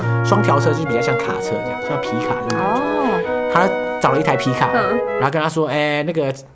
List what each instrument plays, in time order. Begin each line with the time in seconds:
0.00 tuba A#2, trombone C#4, horn F4, trumpet A#4
0.82 tuba A#3, horn A#4, trumpet F5
1.24 tuba F#3, trumpet F#5
1.42 trombone D#4
1.63 tuba B3, horn B4
1.84 tuba C#4, trombone E4
2.03 tuba D#4, trombone F#4
2.26 tuba B3
2.45 tuba E3, trumpet G#5
2.66 tuba F#3, trombone E4
2.76 trombone D#4
2.82 tuba G#3, trombone E4
3.05 tuba A3
3.23 tuba B3, trombone D#4, trumpet F#5
4.04 tuba A#3, trombone C#4, horn C#5
4.23 trombone F#4, trumpet E5
4.44 tuba B3, horn B4, trumpet D#5
4.86 tuba A#3, trombone G#4
5.04 tuba G#3, trumpet E5